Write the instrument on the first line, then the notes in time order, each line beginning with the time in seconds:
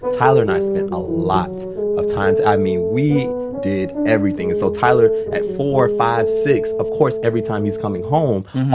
tuba
0.02 B3
0.21 A3
0.46 G3
0.90 F#3
1.07 E3
1.32 F#3
1.75 G#3
2.20 A3
3.10 B3
3.52 C#4
3.94 D4
4.37 G#3
4.82 A3
5.26 G#3
5.46 F#3
5.71 G#3
6.12 A3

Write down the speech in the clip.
tyler and i spent a lot of time to, i mean we did everything and so tyler at four five six of course every time he's coming home mm-hmm.